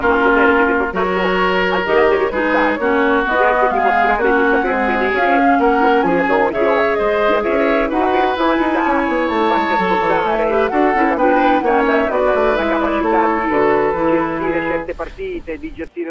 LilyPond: <<
  \new Staff \with { instrumentName = "flute" } { \time 4/4 \tempo 4 = 129 ais'2 cis''2 | dis''8 cis''8 b'4 cis''4 dis''4 | f''4 fis''2 f''4 | fis''4 gis''4 e''4 dis''4 |
e''4 fis''4 gis''2 | a''2 e''4 fis''4 | g''4 fis''8 e''8 d''4 e''8 d''8 | cis''4 b'2. | }
  \new Staff \with { instrumentName = "oboe" } { \time 4/4 f'2 ais'2~ | ais'4 gis'4 fis'2 | gis'4 fis'4 gis'2 | ais'4 gis'4 cis''4 c''4 |
cis''4 b'2 cis''4~ | cis''2~ cis''8 b'8 a'4 | b'4 cis''4 b'2 | a'2. gis'4 | }
  \new Staff \with { instrumentName = "clarinet" } { \time 4/4 cis'2 fis'2 | g'4 dis'4 cis'4 b4~ | b4 cis'4 gis4 cis'4~ | cis'2 gis'2~ |
gis'4 fis'4 e'2~ | e'4 a'4. g'8 fis'8 e'8 | d'4 cis'4 fis'4 e'4~ | e'4 fis'4 e'2 | }
  \new Staff \with { instrumentName = "bassoon" } { \time 4/4 ais2 fis2 | dis4 gis4 ais4 b4 | gis4 ais4 c'4 cis'4 | ais4 f8 dis8 cis4 gis4 |
cis'4 dis'4 e'8 dis'8 cis'8 b8 | a8 gis8 fis8 e8 a4 d'8 cis'8 | b4 ais4 b8 a8 gis4 | a4 d4 e2 | }
>>